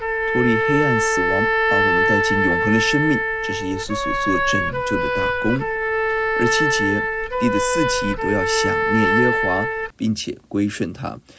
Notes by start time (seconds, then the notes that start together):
0.00 A4
3.88 C#5
4.72 B4
5.59 A4
7.31 B4
8.17 A4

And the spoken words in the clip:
脱离黑暗死亡，把我们带进永恒的生命。这是耶稣所做拯救的大功。而七节，地的四极都要想念耶和华，并且归顺他；